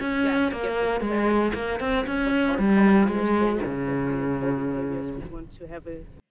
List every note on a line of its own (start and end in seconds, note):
0.00 0.51 C#4
0.51 1.00 A#3
1.00 1.52 G#3
1.54 1.79 A#3
1.79 2.05 C4
2.06 2.58 C#4
2.58 3.07 G3
3.07 3.59 G#3
3.65 5.20 C#3